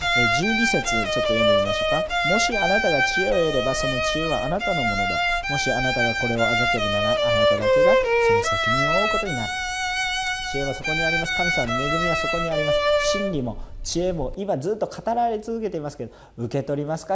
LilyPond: \new Staff \with { instrumentName = "violin" } { \time 4/4 \tempo 4 = 144 f''4 g''4 f''8 dis''8 d''4 | dis''4 f''4 g''2 | dis''2. f''4~ | f''4 g''2~ g''16 f''8.~ |
f''16 dis''4 d''4 c''4 ais'8.~ | ais'16 e''2 fis''4.~ fis''16~ | fis''2 g''4 fis''4 | e''2 d''2 | }